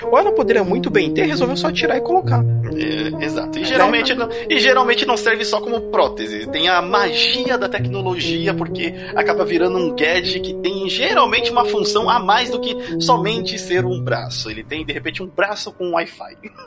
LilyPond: \new Staff \with { instrumentName = "tuba" } { \time 4/4 \tempo 4 = 135 ais8 a8 g8 f8 dis4 f4 | ais4 ais,4 dis4 dis'4~ | dis'8 d'8 c'8 ais8 gis2~ | gis2~ gis8 cis'4 ais8~ |
ais8 b4 b,4 e4 fis8~ | fis8 gis4 ais8 b4 fis4~ | fis4 b8 ais8 gis4 fis4 | b4 e4 fis4 b,4 | }